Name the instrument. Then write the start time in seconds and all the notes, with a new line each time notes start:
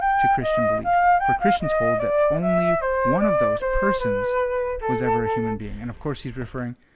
flute
0.00 G5
0.41 D#5
0.83 F5
1.19 G5
1.39 F5
1.60 D#5
1.99 D5
2.41 E5
2.81 C5
3.19 D5
3.60 C5
3.99 B4
4.81 A4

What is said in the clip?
to Christian belief. For Christians hold that only one of those persons was ever a human being. And of course, he's referring